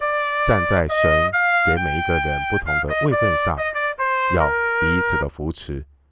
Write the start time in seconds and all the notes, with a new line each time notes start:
0.00 D5
0.88 D#5
1.32 F5
1.76 G5
2.65 F5
2.88 D#5
3.11 D5
3.57 D#5
3.74 D5
3.98 C5
4.39 A#4